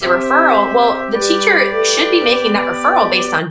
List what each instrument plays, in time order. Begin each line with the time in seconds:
0.00 tuba C4, trombone G4, horn C5, trumpet E5
1.13 tuba G3, horn B4, trumpet D5
1.71 tuba A3
2.28 tuba B3